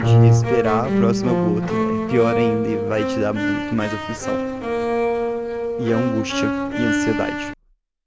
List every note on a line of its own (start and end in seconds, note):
0.02 0.43 A#2
0.43 0.64 A#3
0.64 0.85 A3
0.86 1.25 G3
1.25 1.67 F3
1.68 2.08 A3
2.08 2.92 A#3
2.93 3.35 C4
3.35 3.77 D4
3.78 4.20 D#4
4.21 4.61 C4
4.61 5.87 A#3
5.89 6.29 C4
6.29 6.71 C#4
6.71 7.54 D4